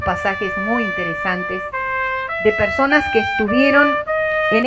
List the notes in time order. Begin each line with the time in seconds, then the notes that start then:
0.01 D5
1.72 C5
2.28 E5
2.89 G5
3.47 D5
4.06 D#5